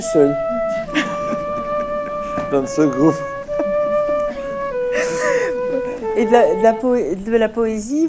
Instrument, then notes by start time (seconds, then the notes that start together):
flute
0.00 E5
0.86 D5
2.59 C#5
3.46 D5
4.33 C#5
4.71 B4
6.00 A4